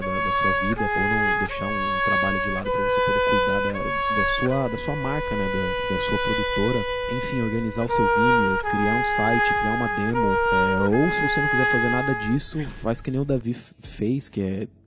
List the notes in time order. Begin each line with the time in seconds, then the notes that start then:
0.00 C#5
0.76 G#4
1.49 C#5
2.64 B4
3.73 C#5
4.50 B4
7.88 A#4
8.63 G#4
10.13 A#4
10.91 G#4